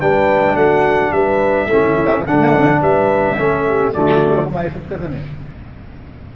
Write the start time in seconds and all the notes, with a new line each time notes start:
0.00 G3 D4 B4 G5
0.54 A3 F#4 F#5
1.11 G3 B4 E5
1.66 A3 C#4 E4
2.23 D3 D4 A4 F#5
2.80 G3 B4 E5
3.37 A3 C#4 A4
3.67 G4
3.93 D3 A3 F#4 D5